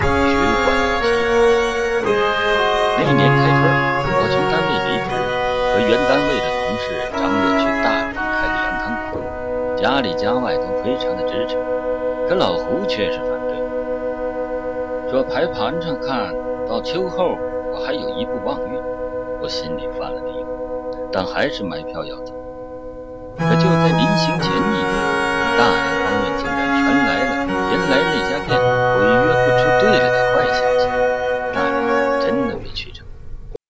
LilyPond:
<<
  \new Staff \with { instrumentName = "violin" } { \time 4/4 \tempo 4 = 59 f''4 fis''4 dis''4 cis''4~ | cis''4 dis''2 e''4 | fis''1~ | fis''1~ |
fis''1~ | fis''2. gis''4 | fis''2 f''4 fis''4 | dis''2. cis''4 | }
  \new Staff \with { instrumentName = "oboe" } { \time 4/4 cis''2 c''4 gis'4 | ais'4 b'2 ais'8 gis'8 | fis'4 b'2.~ | b'1~ |
b'1~ | b'1 | ais'2 gis'4 ais'4 | fis'1 | }
  \new Staff \with { instrumentName = "trombone" } { \time 4/4 gis'4 ais'4 gis'8 fis'8 f'4 | fis'2. e'4 | dis'1~ | dis'1~ |
dis'1~ | dis'2. e'8 dis'8 | cis'1 | b2. cis'4 | }
  \new Staff \with { instrumentName = "double bass" } { \time 4/4 cis'8 c'8 ais4 gis4 cis4 | fis4 b2 cis'4 | dis'4 b2.~ | b1~ |
b1~ | b2. e4 | fis8 gis8 ais8 b8 cis'4 fis4 | b,2 b4 ais4 | }
>>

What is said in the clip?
学贯东西了。那年开春，我从单位离职。和原单位的同事张罗去大连开个羊汤馆，家里家外都非常的支持，可老胡却是反对，说排盘上看到秋后我还有一步旺运，我心里犯了嘀咕，但还是买票要走。可就在临行前一天，大连方面竟然传来了原来那家店毁约不出队了的坏消息，大连真的没去成。